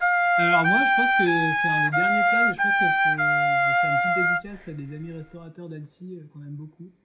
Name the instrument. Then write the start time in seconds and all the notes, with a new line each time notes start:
trumpet
0.00 F5
0.64 G5
1.26 G#5
1.91 F5
2.57 G5
3.17 F5